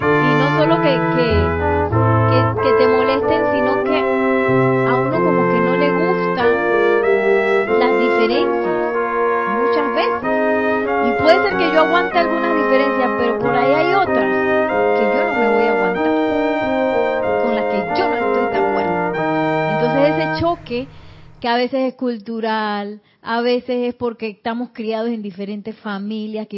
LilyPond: <<
  \new Staff \with { instrumentName = "trumpet" } { \time 4/4 \tempo 4 = 94 d''4 b'2 a'4 | c''4 d''4 e''2 | c''2 d''4 e''4 | f''4 cis''2. |
dis''4 f''4 fis''4 dis''4~ | dis''4 f''4 dis''4 f''4~ | f''4 g''2 f''4~ | f''2 g''2 | }
  \new Staff \with { instrumentName = "horn" } { \time 4/4 a'2 gis'4 e'4 | a'4. g'2~ g'8 | a'2 f'4 g'4 | f'2 ais'2 |
gis'2 ais'4 gis'4~ | gis'2 g'4 c''4 | ais'2 c''2 | ais'1 | }
  \new Staff \with { instrumentName = "trombone" } { \time 4/4 f'4 e'4. d'8 c'4 | e'4 d'4 c'2~ | c'2 ais2 | c'4 cis'8 dis'8 f'2 |
dis'4 cis'8 c'8 cis'4 c'4~ | c'4 cis'4 dis'2 | d'4 dis'2. | d'8 c'8 d'4 dis'2 | }
  \new Staff \with { instrumentName = "tuba" } { \time 4/4 d4 e4 e,4 a,4 | a4 b4 c'4 c4 | f2 ais8 gis8 g4 | a4 ais2. |
c'4 cis'4 fis4 gis4~ | gis4 cis4 c'4 gis4 | ais4 dis'8 d'8 c'8 ais8 gis4 | ais8 gis8 g8 f8 dis2 | }
>>